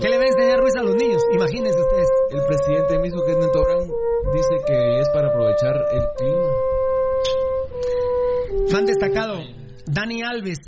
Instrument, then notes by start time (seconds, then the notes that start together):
horn
0.00 C5
0.76 A#4
1.54 C5
2.30 C#5
3.09 C5
3.88 A#4
4.24 C5
4.62 D5
6.15 C5
7.71 B4
8.48 G4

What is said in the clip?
¿Qué le va a enseñar Ruiz a los niños? Imagínense ustedes. El presidente mismo, que es Neto Brand, dice que es para aprovechar el clima. Fan destacado, Dani Alves,